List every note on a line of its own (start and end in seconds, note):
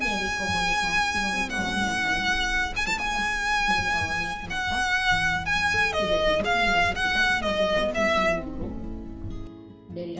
0.00 1.49 G#5
1.49 2.73 F#5
2.76 2.86 G#5
2.86 2.98 A5
2.98 4.47 G#5
4.49 5.45 F#5
5.45 5.92 G#5
5.92 6.42 D#5
6.44 6.94 F5
6.95 7.42 F#5
7.42 7.91 D#5
7.94 8.44 E5